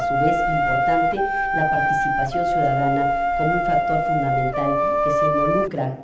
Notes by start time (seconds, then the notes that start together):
0.00 F5
1.15 G5
2.31 F5
4.52 D5